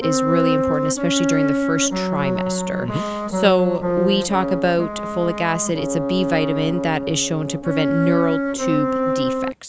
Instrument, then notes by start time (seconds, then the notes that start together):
bassoon
0.00 C4
0.95 C#4
1.90 F#3
2.87 G#3
3.31 F#3
3.81 F3
4.27 C#3
4.77 G#3
5.72 C#3
7.61 C#4
8.57 C4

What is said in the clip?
is really important especially during the first trimester. So we talk about folic acid. It's a b vitamin that is shown to prevent neural tube defects.